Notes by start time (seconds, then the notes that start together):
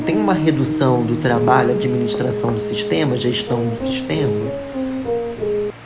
0.00 D#4
0.63 D#3
1.28 G#3
3.47 A#3
3.79 C4
4.12 G#3
4.43 C#4
4.73 C4
5.04 A#3
5.38 G#3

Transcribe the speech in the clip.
Tem uma redução do trabalho, administração do sistema, gestão do sistema?